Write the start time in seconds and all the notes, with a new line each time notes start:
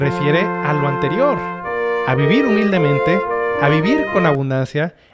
0.00 F3 F4 A4 C5
1.63 A#3 A#4 D5
2.17 A3 G4 D#5
2.45 G3
2.71 A3 F4 C5 F5
3.25 A#3 A#4 D5
3.54 D4
3.81 G3 D#4 D#5
4.07 F3 F4 A4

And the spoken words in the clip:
refiere a lo anterior, a vivir humildemente, a vivir con abundancia,